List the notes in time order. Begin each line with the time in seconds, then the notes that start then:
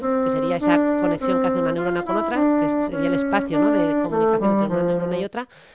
0.00 C4
0.60 D4
1.20 C4
1.76 F4
2.05 E4
2.33 D4
2.91 C#4
3.51 D4
4.10 A3
4.39 G3
4.68 F3